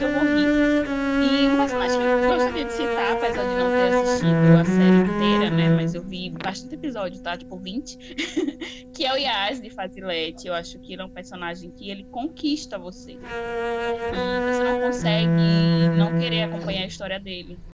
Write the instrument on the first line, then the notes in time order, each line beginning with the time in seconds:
cello
0.00 D4
0.86 C#4
1.69 B3
2.50 A#3
3.36 B3
4.21 E3
4.66 F#3
5.05 G#3
5.48 E3
5.90 B3
13.29 A#3
14.14 B3
15.00 E3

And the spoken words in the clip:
eu vou rir. E um personagem que eu gostaria de citar, apesar de não ter assistido a série inteira, né? Mas eu vi bastante episódio, tá? Tipo 20. que é o Yas de Fazilete. Eu acho que ele é um personagem que ele conquista você. E você não consegue não querer acompanhar a história dele.